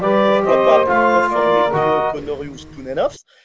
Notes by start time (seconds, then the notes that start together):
0.00 G3 G4 B4 D5
0.43 C4 C5 D#5
0.65 A#3
0.86 A3 F4 F5
1.29 A#3 A#4 D5
1.73 D#3 F#4 D#5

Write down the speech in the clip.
pourquoi pas pour reformer le duo Conorius-Pounenovs.